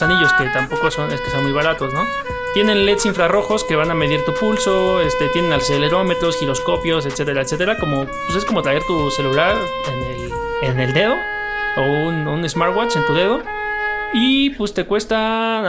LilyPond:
\new Staff \with { instrumentName = "oboe" } { \time 4/4 \tempo 4 = 134 fis'4 gis'8 ais'8 b'2 | cis''4 b'4. ais'8 b'4~ | b'1~ | b'1~ |
b'4 dis''4 cis''4 c''4~ | c''2. ais'4 | gis'1 | ais'2 gis'2 | }